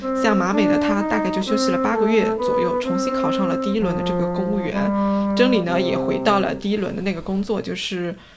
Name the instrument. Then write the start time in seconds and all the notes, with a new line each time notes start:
bassoon
0.00 C4
0.51 D4
0.97 D#4
1.46 C4
1.90 A3
2.37 B3
2.82 C4
3.80 F3
4.71 G3
5.65 C3